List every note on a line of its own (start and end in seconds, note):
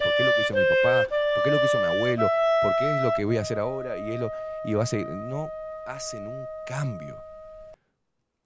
0.00 0.52 D5
0.53 1.06 C5
1.10 2.16 D5
2.16 3.21 E5
3.21 7.74 D#5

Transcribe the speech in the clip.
¿Por qué es lo que hizo mi papá? ¿Por qué es lo que hizo mi abuelo? ¿Por qué es lo que voy a hacer ahora? Y, es lo, y va a ser, no hacen un cambio.